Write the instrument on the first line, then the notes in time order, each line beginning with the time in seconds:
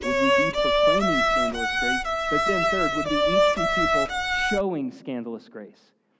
violin
0.02 C#5
0.53 D5
1.00 E5
1.54 F#5
2.04 E5
3.05 D5
3.57 E5
4.09 F#5